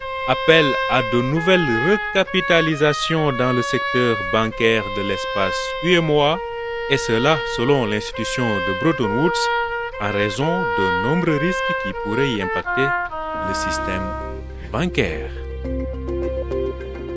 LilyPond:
\new Staff \with { instrumentName = "oboe" } { \time 4/4 \tempo 4 = 133 c''2. gis'4~ | gis'4 cis''4 dis''4 cis''4~ | cis''2 c''2~ | c''2 ais'2~ |
ais'2 c''2 | ais'2 c''4 ais'4~ | ais'4 c''4. ais'4 a'8 | f'4 dis'2. | }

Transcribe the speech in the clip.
appelle à de nouvelles recapitalisations dans le secteur bancaire de l'espace UMOA, et cela selon l'institution de Bretton Woods, en raison de nombreux risques qui pourraient y impacter le système bancaire.